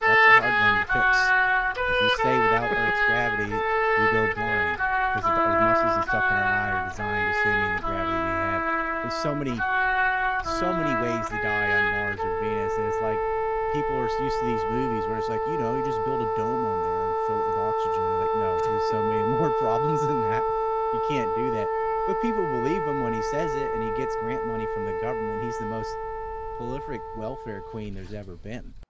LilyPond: \new Staff \with { instrumentName = "oboe" } { \time 4/4 \tempo 4 = 69 a'8 gis'8 fis'4 b'8 a'8 gis'4 | a'4 gis'8 fis'8 e'4 fis'4 | gis'4 e'2 fis'4 | e'4 gis'4 a'2~ |
a'1~ | a'1~ | a'1~ | a'1 | }